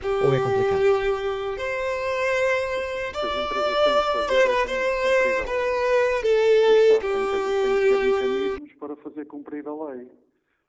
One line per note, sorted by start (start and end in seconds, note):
0.02 1.57 G4
1.57 3.13 C5
3.13 4.29 D5
4.29 4.46 C5
4.46 4.66 B4
4.66 5.44 C5
5.47 6.23 B4
6.23 7.01 A4
7.01 8.57 G4